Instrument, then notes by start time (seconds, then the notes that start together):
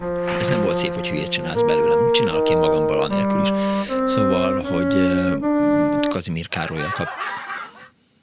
bassoon
0.00 F3
1.54 A#3
2.30 D#3
3.08 G3
3.87 C4
4.62 C#4
5.41 D4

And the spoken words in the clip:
ez nem volt szép, hogy hülyét csinálsz belőlem. Csinálok én magamból anélkül is. Szóval, hogy eh, Kazimír Károlyal kap,